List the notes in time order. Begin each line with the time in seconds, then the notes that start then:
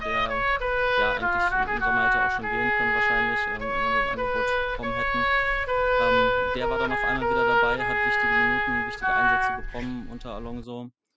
0.00 D#5
0.29 C#5
0.60 B4
1.20 F4
1.50 F#4
1.66 G#4
1.79 F#4
2.42 G#4
3.59 C#5
4.17 B4
4.82 C#5
5.66 B4
6.60 A#4
6.88 G#4
7.20 A#4
7.78 G#4
9.01 F#4